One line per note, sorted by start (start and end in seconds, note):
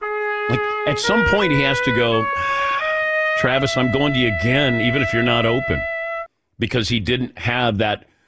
0.01 1.03 G#4
1.03 1.38 A#4
1.40 2.09 B4
2.11 2.79 C#5
2.79 3.49 D#5
3.49 6.26 E5